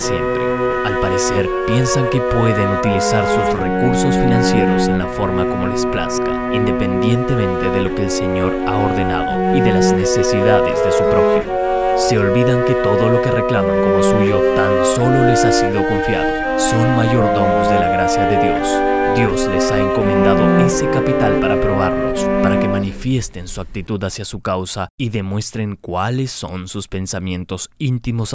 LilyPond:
<<
  \new Staff \with { instrumentName = "flute" } { \time 4/4 \tempo 4 = 84 dis''2 cis''4 dis''4 | f''4 fis''2 dis''4~ | dis''2. cis''4 | fis''2 dis''4 e''4 |
fis''4 dis''2 d''4 | dis''4 f''4 g''2 | f''2 g''4 dis''4 | d''4 c''8 d''8 dis''4 d''4 | }
  \new Staff \with { instrumentName = "horn" } { \time 4/4 b'2 cis''4 b'4~ | b'4 ais'2 fis'4~ | fis'1~ | fis'4 ais'4 b'2 |
cis''4 b'2. | c''4 ais'2 c''4~ | c''4 ais'8 gis'8 g'2~ | g'2.~ g'8 f'8 | }
  \new Staff \with { instrumentName = "viola" } { \time 4/4 fis'1 | gis'4 cis'2 b4~ | b2. cis'4~ | cis'4 fis'2 gis'4 |
fis'2. g'4~ | g'4 f'4 dis'2~ | dis'4 d'2 c'4 | b4 c'2 b4 | }
  \new Staff \with { instrumentName = "cello" } { \time 4/4 b,4 b4 ais4 b4 | gis4 fis2 b,4~ | b,2 b4 ais4~ | ais4 fis4 b4 ais8 gis8 |
ais4 b2 g4 | c'4 d'4 dis'4 c'4 | gis4 ais4 b4 c'4 | g8 f8 dis8 d8 c4 g4 | }
>>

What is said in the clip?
siempre. Al parecer, piensan que pueden utilizar sus recursos financieros en la forma como les plazca, independientemente de lo que el Señor ha ordenado y de las necesidades de su prójimo. Se olvidan que todo lo que reclaman como suyo tan solo les ha sido confiado. Son mayordomos de la gracia de Dios, Dios les ha encomendado ese capital para probarlos, para que manifiesten su actitud hacia su causa y demuestren cuáles son sus pensamientos íntimos